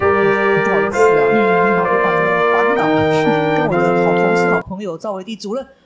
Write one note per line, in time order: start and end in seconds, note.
0.00 0.92 G3
0.00 0.91 G4
0.00 0.92 A#4
0.00 0.92 D5
0.92 1.86 A3
0.92 2.76 F4
0.92 2.30 C5
0.92 1.83 F5
1.83 2.78 A#3
1.83 2.76 D5
2.31 3.69 A#4
2.76 3.69 D#3
2.76 3.24 D#4
2.76 3.68 G5
3.24 3.70 D4
3.69 4.61 F3
3.69 4.62 C4
3.69 4.62 A4
3.69 4.62 F5